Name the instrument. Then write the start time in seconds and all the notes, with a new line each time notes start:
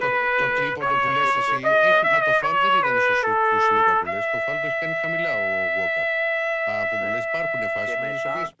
trumpet
0.00 B4
0.80 C#5
1.63 D#5
2.03 E5
2.21 D#5
2.42 C#5
2.82 B4
3.23 A4
4.05 E5